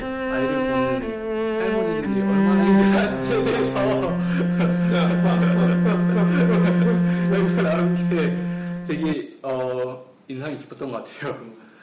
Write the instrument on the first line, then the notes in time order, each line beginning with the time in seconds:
cello
0.00 C4
1.01 A3
2.04 G3
3.04 C3
4.07 F3